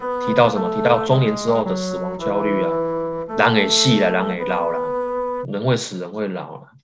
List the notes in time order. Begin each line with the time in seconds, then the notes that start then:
0.00 B3
0.55 A3
1.09 G#3
1.64 F#3
2.18 E3
3.27 A3
4.38 B3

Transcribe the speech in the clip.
提到什么？提到中年之后的死亡焦虑啊，人会死了，人会老了，人会死，人会老了。